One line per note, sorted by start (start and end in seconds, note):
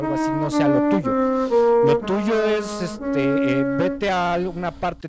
0.00 0.50 D#4
0.50 1.00 D4
1.03 1.49 C4
1.49 1.99 A#3
2.00 2.99 G#3
2.99 3.99 C#4